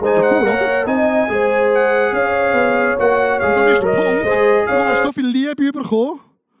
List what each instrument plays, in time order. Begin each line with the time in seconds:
0.00 tuba G#3, trombone D#4, horn C5, trumpet G#5
0.22 trumpet F#5
0.44 tuba A#3, trombone A#4, horn C#5
0.85 tuba C4, trombone D#4, horn D#5, trumpet G#5
1.28 tuba G#3, trombone G#4, horn C5
1.74 trumpet F#5
2.12 tuba C#4, horn C#5, trumpet F5
2.52 tuba B3
2.99 tuba A#3, trombone F#4, trumpet F#5
3.39 tuba G#3, trombone G#4, trumpet F5
3.79 tuba F#3, trombone A#4
3.85 trumpet D#5
4.22 tuba G#3, horn C5
4.29 trombone G#4
4.66 tuba C#4, horn C#5, trumpet F5
4.87 horn C5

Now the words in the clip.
Ist doch cool, oder? Und das ist der Punkt. Du hast so viel Liebe bekommen